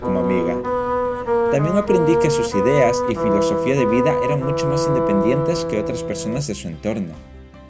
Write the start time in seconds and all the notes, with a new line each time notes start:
0.01 B2
0.62 B3
1.25 A#3
1.57 G#3
1.86 A#3
2.51 B3
3.14 E3
3.74 B3
4.39 E3